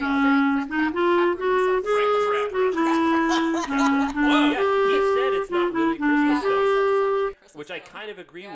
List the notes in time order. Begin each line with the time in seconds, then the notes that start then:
0.00 C#4
0.68 D#4
0.93 F4
1.37 F#4
1.82 G#4
2.50 F#4
2.73 E4
3.65 C#4
4.12 D4
4.55 G4
5.49 F4
5.71 E4
5.98 D4
6.41 G4